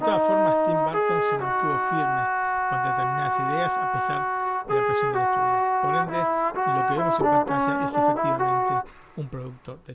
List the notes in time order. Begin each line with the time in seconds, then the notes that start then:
0.00 D#4
0.93 G#4
1.40 F#4
4.69 G#4
5.14 F#4
6.07 E4
6.55 F#4
6.97 E4
7.23 D4
7.47 C#4
7.92 D4
8.15 E4
8.38 F#4